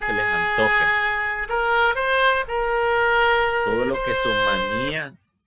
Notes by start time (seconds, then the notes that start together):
0.00 G#4
1.49 A#4
1.95 C5
2.48 A#4
3.93 C5